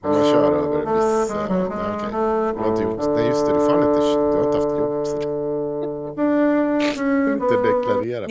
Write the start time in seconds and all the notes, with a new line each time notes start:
0.03 D3
0.84 A3
1.28 G#3
1.48 F#3
1.68 G#3
2.11 A3
2.55 A2
2.96 D3
6.16 D4
6.95 C#4
7.39 B3